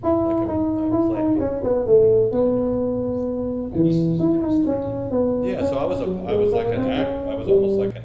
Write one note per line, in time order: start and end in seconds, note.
0.03 0.47 E4
0.47 0.92 D#4
0.92 1.14 E4
1.14 1.38 D#4
1.39 1.62 C#4
1.63 1.86 B3
1.86 2.31 A3
2.31 3.71 B3
3.74 4.19 E3
4.19 4.41 E4
4.41 4.64 D#4
4.66 5.10 C#4
5.10 5.57 B3
5.59 6.04 C#4
6.04 6.27 F#3
6.28 6.51 G#3
6.52 6.75 A#3
6.76 6.97 C4
6.97 7.43 C#4
7.46 7.90 G3